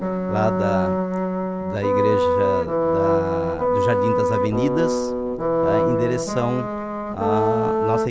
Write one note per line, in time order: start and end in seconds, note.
0.00 1.79 F#3
1.80 2.65 B3
2.65 3.55 E3
3.57 4.47 B3
4.50 5.37 B2
5.37 6.26 E3
6.26 7.15 G#3
7.18 8.07 A3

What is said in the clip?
lá da, da igreja da, do Jardim das Avenidas, tá? em direção à nossa